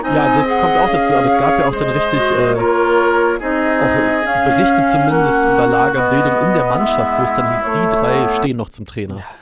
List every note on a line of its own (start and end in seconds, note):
0.00 0.84 C4
0.00 0.42 D#4
0.00 1.30 D#5
0.00 0.45 G#5
0.44 2.13 G#4
0.44 0.86 F#5
0.84 1.68 C#4
0.84 1.70 F5
1.32 1.71 C#5
1.70 2.55 G#3
1.70 2.56 C5
1.70 2.54 D#5
2.14 2.56 F#4
2.54 3.39 A#3
2.54 3.39 F4
2.54 3.39 A#4
2.54 3.38 C#5
3.39 4.25 C4
3.39 4.22 D#4
3.39 5.08 G#4
3.39 4.26 D#5
4.22 5.91 C#4
4.22 5.09 C#4
4.22 5.09 F5
5.09 5.94 A#3
5.09 6.77 F#4
5.09 5.94 F#5
5.93 7.62 B3
5.93 6.78 B3
5.93 6.77 D#5
6.77 7.62 G#3
6.77 8.46 E4
6.77 7.61 E5
7.62 8.05 A3
7.62 8.46 A3
7.62 8.46 C#5
8.05 8.46 B3